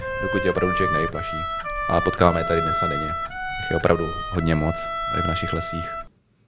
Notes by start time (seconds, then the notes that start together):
0.00 C5
0.55 D5
1.13 E5
1.63 D5
2.19 E5
3.29 F#5
3.84 D#5
4.38 E5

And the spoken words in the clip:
dokud je opravdu člověk nevyplaší. A potkáváme je tady dnes a denně. Je opravdu hodně moc tady v našich lesích.